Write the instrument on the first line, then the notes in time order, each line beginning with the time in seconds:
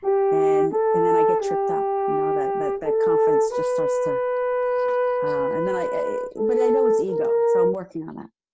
horn
0.02 G4
0.71 A4
1.40 G4
2.84 A4
3.51 B4
6.35 A4
7.07 A#4